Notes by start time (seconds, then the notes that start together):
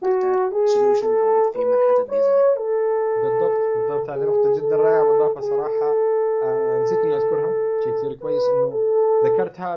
0.01 F#4
0.51 G#4
1.01 A4
1.55 B4
2.08 C#5
2.56 A4
4.11 G#4
4.59 A4
5.38 G#4
5.62 A4
8.21 B4
8.70 A4